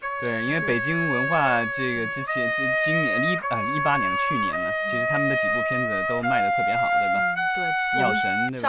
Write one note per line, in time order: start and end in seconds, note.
0.02 2.26 C#5
2.26 3.40 D#5
3.42 4.51 C#5
4.51 6.21 D#5
6.23 7.36 F5
7.36 8.49 F#5